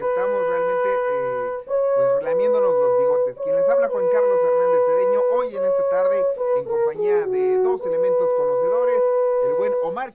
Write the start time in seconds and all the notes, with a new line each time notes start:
0.00 B4
1.67 C#5
2.23 B4
3.36 C#5
3.89 B4
5.52 C#5
6.36 B4
6.66 A#4
6.95 G#4
7.23 F#4
7.79 B4